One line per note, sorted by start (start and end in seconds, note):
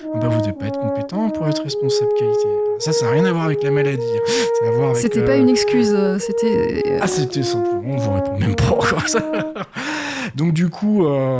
0.00 0.53 D#4
0.53 1.09 C#4
1.11 1.67 D#4
1.67 2.79 G#4
2.79 3.35 A#4
3.40 3.94 G#4
3.94 5.03 A#4
5.03 6.15 G#4
6.19 6.73 A#4
6.73 7.00 G#4
7.00 7.28 F#4
7.30 7.83 F4
7.83 8.39 C#4
8.41 8.97 A#3
9.00 9.56 D#4